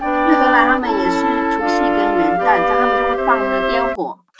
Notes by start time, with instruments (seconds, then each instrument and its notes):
0.00 bassoon B3, clarinet D4, oboe D5, flute G5
0.81 bassoon C#4, clarinet E4, oboe A4, flute A5
1.59 bassoon D4, clarinet F4, flute F5
2.36 bassoon B3, clarinet G4, oboe D5
3.16 bassoon C4, oboe C5, flute E5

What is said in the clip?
因为荷兰他们也是除夕跟元旦，这样他们就会放那个烟火。